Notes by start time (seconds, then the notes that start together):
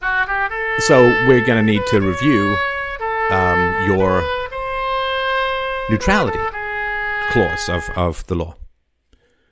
0.01 F#4
0.26 G4
0.49 A4
1.75 B4
2.00 C#5
2.99 A4
3.98 B4
4.51 C5
6.00 B4
6.26 A4
6.52 G#4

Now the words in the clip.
So we're going to need to review um, your neutrality clause of, of the law.